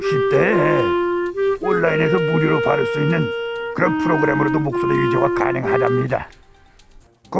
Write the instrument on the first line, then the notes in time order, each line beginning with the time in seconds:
clarinet
0.00 G4
0.48 F4
1.33 G4
1.61 G#4
1.82 A#4
3.80 D#4
4.69 F4
5.61 G4